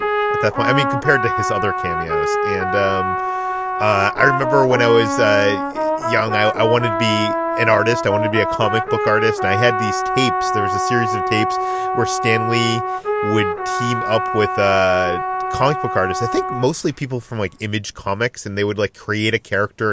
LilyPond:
\new Staff \with { instrumentName = "trombone" } { \time 4/4 \tempo 4 = 115 gis'4 cis'4 fis'2 | gis'4 fis'2. | f'8 dis'8 cis'2 dis'8 e'8 | fis'8 dis'8 e'2~ e'8 dis'8 |
e'8 fis'8 gis'4 fis'2~ | fis'1~ | fis'4 gis'4 fis'2~ | fis'1 | }